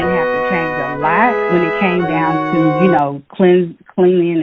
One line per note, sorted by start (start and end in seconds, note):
0.00 1.00 B3
0.00 0.99 F#4
0.00 2.00 B4
0.00 0.98 D#5
1.00 2.00 G#3
1.00 1.98 G#4
1.00 1.98 E5
1.98 2.99 D#3
1.98 2.98 F#4
1.98 2.50 C#5
1.98 2.98 F#5
2.51 2.99 C5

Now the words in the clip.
didn't have to change a lot when it came down to, you know, cleanse, cleaning